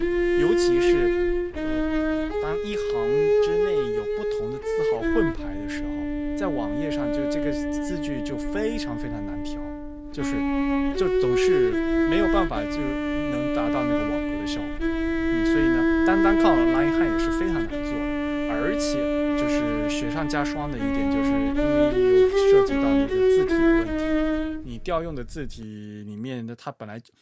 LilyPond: \new Staff \with { instrumentName = "viola" } { \time 4/4 \tempo 4 = 78 f'2 dis'4 gis'4~ | gis'2 a'8 e'8 d'4~ | d'1~ | d'4~ d'16 cis'4 fis'4 e'8.~ |
e'16 d'2. e'8.~ | e'2. d'4~ | d'2. cis'4 | d'8 fis'8 g'8 cis'8 fis'8 e'8 dis'4 | }